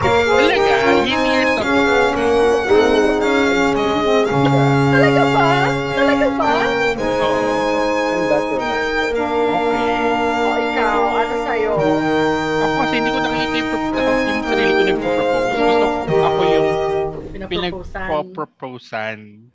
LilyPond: <<
  \new Staff \with { instrumentName = "violin" } { \time 4/4 \tempo 4 = 112 f''4 g''4 gis''4 f''4 | fis''2 f''4 dis''4 | f''1 | g''4 gis''2. |
g''4 f''2.~ | f''2 g''2~ | g''2 gis''4 g''4 | f''2 dis''2 | }
  \new Staff \with { instrumentName = "horn" } { \time 4/4 cis''8 c''8 ais'4 c''4 gis'4 | ais'4 gis'2.~ | gis'1 | ais'4 c''2. |
ais'1~ | ais'1~ | ais'2 c''4 g'4 | c''4 ais'2. | }
  \new Staff \with { instrumentName = "saxophone" } { \time 4/4 ais'8 gis'8 g'8 f'8 dis'4 cis'4~ | cis'4 dis'4. cis'4 c'8 | cis'1~ | cis'4 dis'2.~ |
dis'4 d'2.~ | d'2 dis'2~ | dis'1~ | dis'4 d'4 g'2 | }
  \new Staff \with { instrumentName = "double bass" } { \time 4/4 ais4 dis'8 cis'8 c'4 cis'8 b8 | ais4 c'4 cis'4 gis4 | cis2. cis'4 | ais4 gis2. |
dis'4 ais2.~ | ais2 dis2~ | dis4 dis'4 c'4 ais4 | gis4 ais4 dis2 | }
>>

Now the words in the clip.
Talaga? You see yourself proposing? Oo, I, I do that. Talaga ba? Talaga ba? Oo. I'm that romantic. Okay. O, ikaw, Sige. ano sa'yo? Ako kasi hindi ko nakikita yung, yung sarili ko nagpo-propose. Gusto ko ako yung pinagpo-proposan.